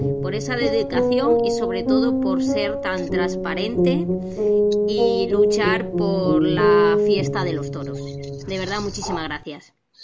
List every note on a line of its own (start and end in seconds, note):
0.00 0.60 C#3
0.60 0.91 C#4
0.93 1.24 B3
1.24 1.86 A#3
1.86 2.46 C4
2.46 3.09 C#4
3.10 3.72 F#3
3.76 4.07 F3
4.07 4.36 F#3
4.36 4.97 G#3
4.97 5.28 A#3
5.30 5.61 G#3
5.63 5.93 F#3
5.93 6.24 F3
6.24 6.55 D#3
6.57 7.17 G#3
7.17 8.42 C#3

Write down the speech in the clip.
por esa dedicación y sobre todo por ser tan transparente y luchar por la fiesta de los toros. De verdad, muchísimas gracias.